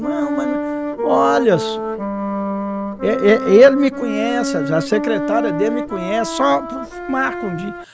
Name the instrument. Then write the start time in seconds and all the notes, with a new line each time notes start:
bassoon
0.00 D4
0.97 A#3
1.49 A3
1.97 G3
2.98 C4
3.90 C#4
4.89 D4
5.88 E4
6.90 F4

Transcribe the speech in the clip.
Não, mas. não- Olha só. É- é- Ele me conhece, a secretária dele me conhece, só marca um dia.